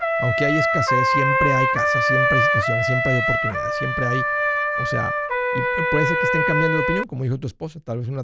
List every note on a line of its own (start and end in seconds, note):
0.00 0.87 E5
0.87 1.74 C5
1.74 2.62 D5
2.62 3.50 E5
3.53 5.29 D5
5.29 7.03 B4